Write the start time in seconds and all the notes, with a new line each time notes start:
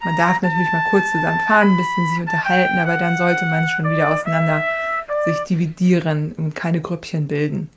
0.00 A#5
0.42 A5
1.60 B5
2.26 A5
2.44 G5
2.85 F#5
3.83 D5
4.25 E5
5.08 D5